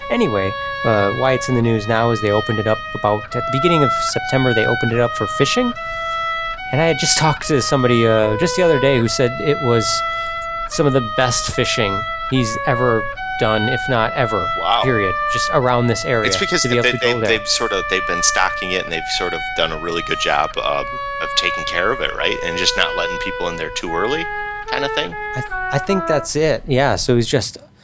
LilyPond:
\new Staff \with { instrumentName = "oboe" } { \time 4/4 \tempo 4 = 73 cis''2 dis''2 | e''4 fis''4 dis''4 e''4 | fis''4 dis''4 b'4 e''4~ | e''4 dis''4 e''4 cis''4 |
fis''4 e''4 d''4 e''4~ | e''4 d''2 fis''4 | dis''4 cis''2 b'4~ | b'4 gis'4 a'8 gis'8 fis'8 e'8 | }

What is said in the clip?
Anyway, uh, why it's in the news now is they opened it up about at the beginning of September. They opened it up for fishing, and I had just talked to somebody uh, just the other day who said it was some of the best fishing he's ever done, if not ever. Wow. Period. Just around this area. It's because be they, they, they've sort of they've been stocking it and they've sort of done a really good job um, of taking care of it, right? And just not letting people in there too early, kind of thing. I, I think that's it. Yeah. So he's just